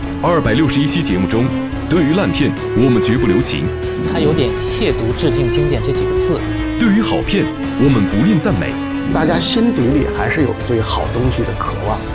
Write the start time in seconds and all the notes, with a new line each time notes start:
0.00 C#4
1.13 C4
1.70 C#4
2.58 F#4
3.16 F4
3.43 F#4
5.18 F4
5.79 F#4
6.34 D#4
6.96 E4
7.27 D#4
7.54 C#4
8.11 D#4
8.40 C#4
9.26 C4
9.86 G#3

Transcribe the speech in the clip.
二百六十一期节目中，对于烂片，我们绝不留情；它有点亵渎致敬经典这几个字。对于好片，我们不吝赞美；大家心底里还是有对好东西的渴望。